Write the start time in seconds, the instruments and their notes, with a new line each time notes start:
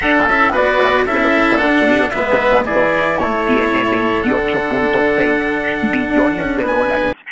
0.00 cello D4, bassoon D4, oboe A4, trumpet F#5
0.27 bassoon C#4, cello E4, trumpet E5
0.50 bassoon B3, cello F#4, oboe B4, trumpet D5
1.05 bassoon C#4, cello E4, oboe A4, trumpet E5
1.57 cello D4, bassoon D4, trumpet F#5
2.10 bassoon G#3, cello B3, oboe B4, trumpet E5
2.64 bassoon E3, cello E4, oboe G#4, trumpet D5
3.18 bassoon A3, oboe A4, trumpet C#5
3.70 bassoon A2
4.22 bassoon D3, cello D4, trumpet F#5
6.07 bassoon D4
6.37 bassoon C#4
6.61 bassoon B3, oboe B4, trumpet G#5